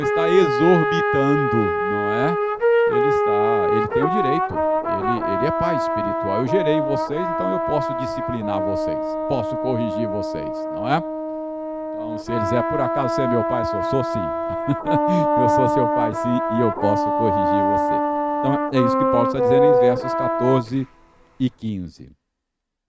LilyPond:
\new Staff \with { instrumentName = "trombone" } { \time 4/4 \tempo 4 = 93 gis'1 | ais'8 gis'4. ais'16 fis'8. dis'8 e'16 fis'16 | e'2 dis'4 e'4~ | e'4 dis'2.~ |
dis'2. e'4~ | e'2. d'4~ | d'4 e'4 d'2~ | d'4 c'4 b4 e'4 | }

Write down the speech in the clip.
está exorbitando, não é? Ele está, ele tem o direito. Ele, ele é pai espiritual. Eu gerei vocês, então eu posso disciplinar vocês, posso corrigir vocês, não é? Então, se eles é por acaso ser meu pai, sou, sou sim. eu sou seu pai sim e eu posso corrigir você. Então, é isso que Paulo está dizendo em versos 14 e 15.